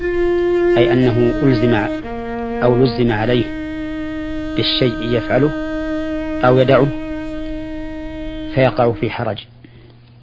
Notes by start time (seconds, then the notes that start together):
0.00 F4
1.00 D#4
2.03 A#3
3.07 D#4